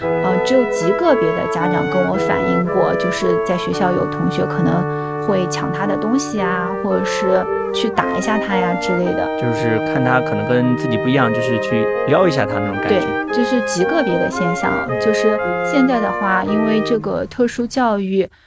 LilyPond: <<
  \new Staff \with { instrumentName = "trumpet" } { \time 4/4 \tempo 4 = 113 e''2 cis''4 fis''4 | e''4 d''4 cis''4 d''4~ | d''1~ | d''2. dis''4 |
f''4 g''2. | dis''2.~ dis''8 f''8 | g''4 gis''4 g''4 f''4 | dis''4 f''4 d''4 dis''4 | }
  \new Staff \with { instrumentName = "horn" } { \time 4/4 gis'8 a'8 b'4 a'2 | gis'8 a'8 b'4 a'2~ | a'1 | ais'4 c''4 ais'4 a'8 g'8 |
ais'1 | g'4 c''2. | ais'4 c''4 ais'4 gis'8 ais'8 | c''2 ais'2 | }
  \new Staff \with { instrumentName = "trombone" } { \time 4/4 b4. e'4. d'8 cis'8 | b4 e'2 fis'4~ | fis'1 | g'4 a'4. g'8 f'8 dis'8 |
d'4 dis'2.~ | dis'2 gis'2 | g'4 gis'4 cis'8 dis'8 f'8 g'8 | gis'2 f'4 g'4 | }
  \new Staff \with { instrumentName = "tuba" } { \time 4/4 e8 fis8 gis4 a4 d4 | e8 fis8 gis4 a4 d4~ | d2. d'4 | g4 fis4 g4 c'4 |
ais4 dis'4 dis2~ | dis4 gis8 g8 gis8 ais8 c'8 d'8 | dis'4 gis4 ais8 c'8 cis'4 | gis4 f4 ais4 dis4 | }
>>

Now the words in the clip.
嗯，只有极个别的家长跟我反映过，就是在学校有同学可能会抢他的东西啊，或者是。去打一下他呀之类的，就是看他可能跟自己不一样，就是去撩一下他那种感觉。对，就是极个别的现象。就是现在的话，因为这个特殊教育，